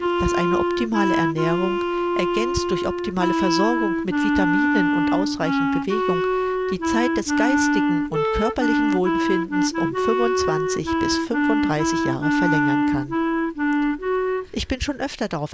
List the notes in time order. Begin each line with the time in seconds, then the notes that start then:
0.00 F4
0.91 E4
1.34 F4
3.17 E4
4.08 D4
5.39 C#4
5.86 F#4
6.78 E4
7.25 D4
8.10 A4
8.57 D4
9.01 E4
9.48 D4
9.71 E4
9.91 F#4
10.82 E4
11.29 D4
11.75 E4
12.17 D4
13.07 E4
13.54 D4
13.98 F#4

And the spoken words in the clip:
dass eine optimale Ernährung, ergänzt durch optimale Versorgung mit Vitaminen und ausreichend Bewegung, die Zeit des geistigen und körperlichen Wohlbefindens um 25 bis 35 Jahre verlängern kann. Ich bin schon öfter darauf